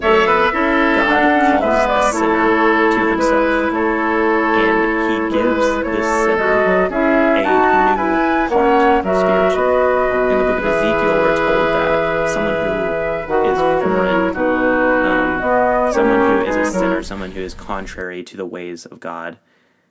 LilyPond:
<<
  \new Staff \with { instrumentName = "flute" } { \time 4/4 \tempo 4 = 113 e''2 fis''4 e''8 d''8 | cis''2 b'4 cis''4~ | cis''2 b'4 cis''4 | dis''4 e''4 a''4 gis''4 |
fis''4 e''4 dis''2 | e''1~ | e''4 fis''4 cis''4 b'4~ | b'4 dis''4 cis''4 b'8 cis''8 | }
  \new Staff \with { instrumentName = "oboe" } { \time 4/4 cis''8 b'8 a'2 b'4 | a'2 b'4 a'4~ | a'2 b'4 a'4~ | a'4 gis'4 fis'4 b'4 |
cis''4 ais'4 b'2~ | b'1~ | b'2 ais'4 fis'4~ | fis'2 g'4 gis'8 ais'8 | }
  \new Staff \with { instrumentName = "clarinet" } { \time 4/4 a'4 e'4 d'8 cis'8 b4 | e'1~ | e'1 | fis'4 e'4 fis'4 e'4 |
cis'4 fis'2. | gis'1~ | gis'4 fis'4. e'8 dis'4~ | dis'4 b4 cis'4 dis'8 e'8 | }
  \new Staff \with { instrumentName = "bassoon" } { \time 4/4 a8 b8 cis'4 d'4 gis4 | a2 gis4 a4~ | a2 gis4 a4 | gis8 fis8 cis'4 dis'4 e'4 |
ais4 fis4 b4 b,4 | e1~ | e4 dis8 e8 fis4 b,4~ | b,4 b4 ais4 gis8 fis8 | }
>>